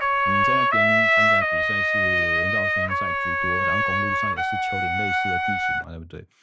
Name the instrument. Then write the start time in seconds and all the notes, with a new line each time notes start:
trumpet
0.00 C#5
0.71 E5
1.41 D#5
2.89 C#5
4.36 F#5